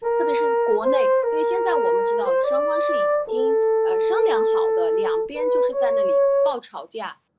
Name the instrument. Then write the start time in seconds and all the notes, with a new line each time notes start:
horn
0.01 A#4
0.82 C5
1.23 A#4
2.24 C5
2.44 D5
3.27 A4
5.34 B4
5.71 C#5